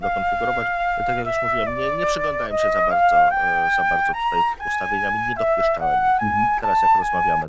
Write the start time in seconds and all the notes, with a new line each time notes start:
0.01 F5
1.25 E5
1.66 D5
2.49 D#5
2.90 F5
3.30 G5
4.13 A#5
4.59 G#5
5.36 E5
5.79 F#5
6.18 G#5
6.62 A5
7.02 G#5